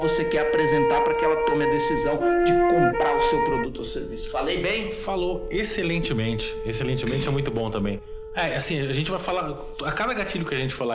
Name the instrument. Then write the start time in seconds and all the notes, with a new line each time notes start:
flute
0.00 A#4
2.19 F4
2.92 A#4
3.66 A4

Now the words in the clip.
você quer apresentar para que ela tome a decisão de comprar o seu produto ou serviço. Falei bem? Falou excelentemente. Excelentemente é muito bom também. É, assim, a gente vai falar. A cada gatilho que a gente falar